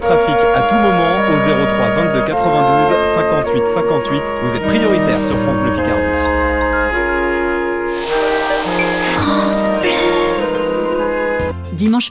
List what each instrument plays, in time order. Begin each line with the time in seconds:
0.00 bassoon A#3, clarinet A#4, oboe C#5, flute F5
0.56 bassoon G#3
1.14 bassoon G3, flute D#5
2.29 bassoon A3, clarinet F4, oboe C5, flute F5
2.88 flute D#5
3.43 bassoon A#3, oboe A#4, flute C#5
4.04 bassoon G#3
4.59 bassoon G3, clarinet D#4, flute D#5
5.21 flute C#5
5.75 bassoon G#3, oboe G#4, flute C5
6.91 bassoon C#3, clarinet F4, flute A#4
8.06 bassoon D#3, clarinet D#4, oboe G4
8.64 bassoon F3, oboe G#4
9.24 bassoon G3, oboe A#4, flute D#5
9.81 bassoon D#3, flute C#5
10.36 bassoon G#3, flute B4
10.97 oboe G#4